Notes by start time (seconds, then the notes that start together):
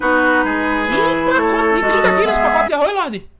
0.00 B3 D#4 F#4 B4
0.43 G#3 G#4
0.88 E3 E4
1.34 A3 A4 C#5
1.79 G#3 F#4 D#5
2.03 F#3
2.22 G#3 B3 G#4 E5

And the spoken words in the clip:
Que pacote de 30 quilos pacote de arroz, Lorde?